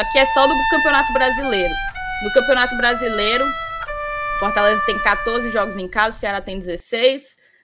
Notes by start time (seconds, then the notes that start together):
0.00 A5
1.42 G5
1.94 F#5
2.89 E5
3.87 D5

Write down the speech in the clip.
Aqui é só do Campeonato Brasileiro. No Campeonato Brasileiro, Fortaleza tem 14 jogos em casa, Ceará tem 16,